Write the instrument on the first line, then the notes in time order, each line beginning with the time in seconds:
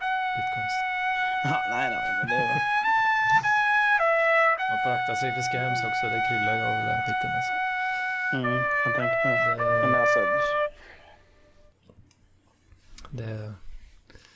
trumpet
0.00 F#5
2.27 G#5
2.83 A5
3.42 G#5
3.99 E5
4.58 F#5
8.42 D5
9.00 E5
9.58 D5